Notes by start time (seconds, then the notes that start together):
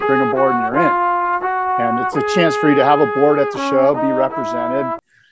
0.00 G#4
0.36 F#4
0.74 F4
1.41 F#4
2.15 G#4
3.55 C#4
3.94 D#4
4.30 E4